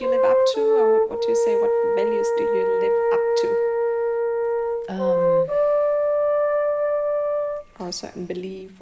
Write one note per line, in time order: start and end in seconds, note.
0.00 0.54 C5
0.54 1.09 A4
1.10 4.95 A#4
4.97 5.48 C5
5.48 7.68 D5